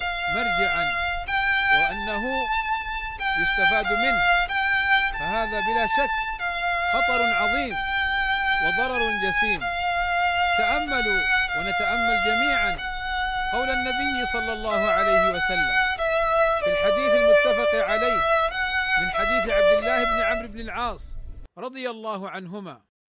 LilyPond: \new Staff \with { instrumentName = "violin" } { \time 4/4 \tempo 4 = 94 f''2 g''4 a''4~ | a''4 g''4 f''4 g''4 | a''2 f''2 | g''2 gis''4 f''4~ |
f''4 fis''4 f''2 | fis''2. e''4 | fis''4 e''4 d''2 | e''4 fis''4 e''8 d''8 e''4 | }